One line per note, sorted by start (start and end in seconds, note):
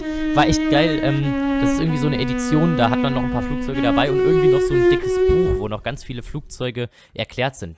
0.00 1.22 D#4
1.22 1.84 C#4
1.87 3.73 B3
3.73 4.04 C#4
4.07 4.69 F#4
4.69 5.00 F4
5.01 5.64 F#4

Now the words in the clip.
war echt geil. Ähm, das ist irgendwie so eine Edition, da hat man noch ein paar Flugzeuge dabei und irgendwie noch so ein dickes Buch, wo noch ganz viele Flugzeuge erklärt sind.